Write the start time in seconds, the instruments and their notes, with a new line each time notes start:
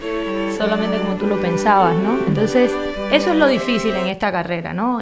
0.00 cello A3, viola E4, violin A4 C#5
0.25 cello G3
0.57 cello F#3, viola D4, violin D5
1.16 cello G3, violin G4 B4
1.75 cello A3, viola C4, violin F#4 A4
2.02 violin G4
2.32 cello B3, viola D4, violin G4 D5
2.94 cello G3, viola G4, violin B4
3.53 cello C4, violin C5 E5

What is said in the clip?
solamente como tú lo pensabas, ¿no? Mm. Entonces, eso es lo difícil en esta carrera, ¿no?